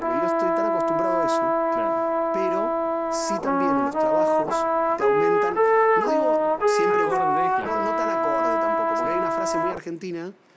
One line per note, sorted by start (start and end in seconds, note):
0.00 3.42 E4
3.44 3.93 C#4
3.93 4.46 D#4
4.50 5.00 E4
5.00 5.52 G#4
5.55 6.06 A4
6.06 6.58 D#4
6.60 7.11 G#4
7.11 7.63 F#4
7.64 9.75 E4